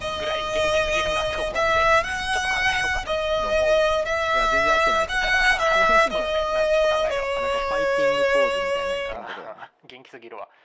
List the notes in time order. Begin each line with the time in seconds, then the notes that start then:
0.00 D#5
1.54 E5
2.03 F#5
3.06 D#5
4.05 E5
5.08 F#5
5.58 E5
6.10 D#5
7.10 C#5